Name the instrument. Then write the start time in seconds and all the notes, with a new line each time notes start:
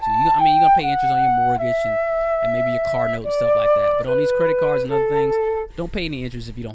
flute
0.00 A5
0.39 G5
0.81 F#5
1.57 E5
3.23 D5
4.05 B4
4.88 A4